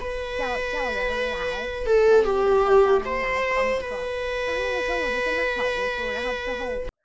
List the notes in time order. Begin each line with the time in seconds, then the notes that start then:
0.00 B4
1.86 A4
2.24 G4
3.05 C5
3.80 B4